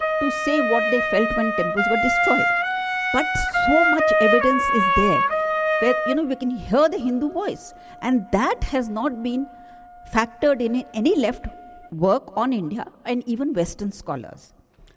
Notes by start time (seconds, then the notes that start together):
0.00 D#5
1.76 F5
2.63 F#5
3.53 F5
3.97 D#5
4.40 C#5
5.29 D#5
6.17 F5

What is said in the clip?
to say what they felt when temples were destroyed. But so much evidence is there where, you know, we can hear the Hindu voice. And that has not been factored in any left work on India and even Western scholars.